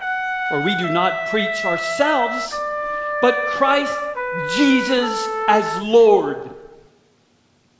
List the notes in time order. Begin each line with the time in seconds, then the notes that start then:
0.00 F#5
0.83 E5
2.50 D5
4.15 B4
5.01 A4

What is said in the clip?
For we do not preach ourselves but Christ Jesus as Lord.